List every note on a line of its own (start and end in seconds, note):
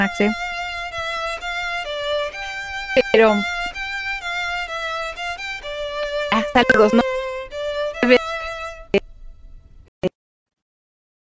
0.00 0.91 F5
0.91 1.38 E5
1.41 1.85 F5
1.85 2.31 D5
2.32 3.25 G5
3.25 3.72 F5
3.74 4.21 G5
4.21 4.67 F5
4.67 5.14 E5
5.16 5.37 F5
5.37 5.61 G5
5.62 6.54 D5
6.54 7.48 C5
7.51 7.93 D5
7.93 8.87 E5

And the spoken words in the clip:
acceso pero ah, saludos, ¿no?